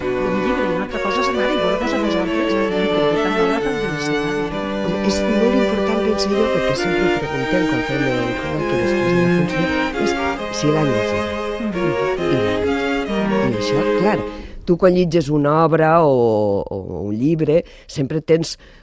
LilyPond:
<<
  \new Staff \with { instrumentName = "violin" } { \time 4/4 \tempo 4 = 133 b'2 cis''4 d''4 | e''8 d''8 cis''4 d''4 e''4 | fis''2 d''2~ | d''2 dis''4 f''4 |
g''2. gis''4~ | gis''4 g''4 f''4 dis''4~ | dis''2 cis''4 dis''4 | f''4 dis''8 cis''8 c''2 | }
  \new Staff \with { instrumentName = "violin" } { \time 4/4 fis'2 cis''4 b'4~ | b'4 a'2.~ | a'2 b'2~ | b'2 c''4 ais'4~ |
ais'2 c''2~ | c''4. ais'8 gis'8 ais'8 c''4~ | c''2 ais'4 gis'4~ | gis'4 ais'4 gis'2 | }
  \new Staff \with { instrumentName = "viola" } { \time 4/4 d'2 fis'2 | e'2 d'4. cis'8 | d'1 | g'2. f'4 |
dis'2. f'4~ | f'4 dis'4 f'8 g'8 gis'4~ | gis'2 f'8 fis'8 f'8 dis'8 | cis'4 ais4 dis'2 | }
  \new Staff \with { instrumentName = "cello" } { \time 4/4 b,4 b4 ais4 b8 a8 | gis4 a8 g8 fis8 d8 a4 | d2 g2~ | g2 c'4 d'4 |
dis'4. d'8 c'8 ais8 gis8 g8 | f4 c'4 cis'4 gis4~ | gis2 ais4 c'4 | cis'4 g4 gis2 | }
>>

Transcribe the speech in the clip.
d'un llibre i una altra cosa és anar i veure-vos a vosaltres interpretant l'obra dalt de l'escenari, no? Home, és molt important, penso jo, perquè sempre ho preguntem quan fem el col·loqui després de la funció, és si l'han llegida. Uh -huh. i l'han llegida. Mm. I això, clar, tu quan llitges una obra o, o un llibre sempre tens